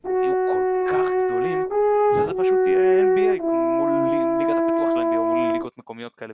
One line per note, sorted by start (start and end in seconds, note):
0.04 1.70 F#4
1.70 2.26 G#4
2.27 3.38 F#4
3.38 5.64 E4